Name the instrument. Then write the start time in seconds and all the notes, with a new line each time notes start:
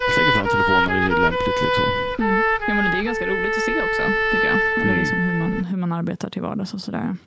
oboe
0.00 B4
0.44 A#4
0.88 G#4
1.09 A#4
1.30 B4
2.19 A4
2.59 G#4
3.05 A4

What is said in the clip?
Jag slänger fram telefonen när det är lämpligt. Liksom. Mm. Ja, men det är ju ganska roligt att se också, tycker jag. Eller Mm. liksom hur, man, hur man arbetar till vardags och sådär.